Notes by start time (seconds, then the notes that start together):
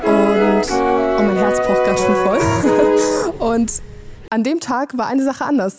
0.00 C#4 E4 G#4 E5
0.34 B3 D#4
0.64 A#3 C#4 F#4 F#5
0.96 E5
1.32 B3 D#5
1.65 F#4 B4
1.96 F#3 C#5
2.31 E4 A#4
2.62 G#3 D#4 G#4 B4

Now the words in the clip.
Und oh, mein Herz pocht gerade schon voll. und an dem Tag war eine Sache anders.